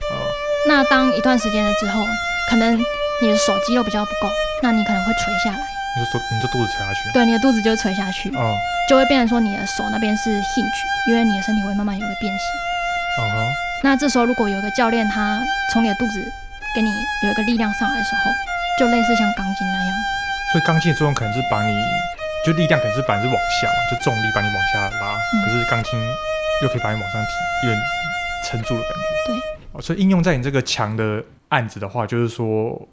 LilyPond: \new Staff \with { instrumentName = "violin" } { \time 4/4 \tempo 4 = 65 d''4. dis''8 f''4 d''4 | dis''4 f''4 g''2~ | g''4 f''4 g''2~ | g''4 f''2 g''4~ |
g''2 gis''4 g''4 | f''4 g''2 f''4 | dis''4 f''4 g''4 f''4 | dis''4 f''2 dis''4 | }